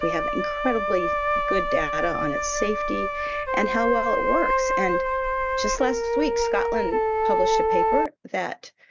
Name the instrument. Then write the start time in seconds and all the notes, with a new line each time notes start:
flute
0.00 D5
3.46 C5
5.78 A#4
6.91 A4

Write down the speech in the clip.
We have incredibly good data on its safety and how well it works. And just last week, Scotland published a paper that,